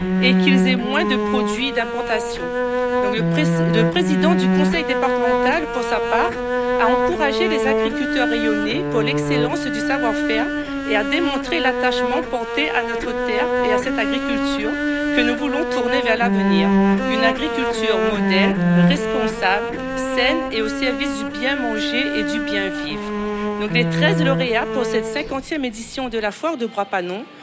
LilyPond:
\new Staff \with { instrumentName = "cello" } { \time 4/4 \tempo 4 = 76 fis4 gis4 ais4 b4 | e4 fis4 b4 ais4 | b4 a4 d'4 d4 | d'4. cis'4 b4 ais8~ |
ais8 b4 cis'4 d'4 b8~ | b8 g4 c'8 ais8 a8 g8 f8 | a8 ais8 c'4 cis'4 d'4~ | d'4 gis4 e4 a4 | }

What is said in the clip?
et qu'ils aient moins de produits d'importation. Donc le président du conseil départemental, pour sa part, a encouragé les agriculteurs rayonnés pour l'excellence du savoir-faire et a démontré l'attachement porté à notre terre et à cette agriculture que nous voulons tourner vers l'avenir. Une agriculture modèle, responsable, saine et au service du bien manger et du bien vivre. Donc les 13 lauréats pour cette 50e édition de la foire de Bois-Panon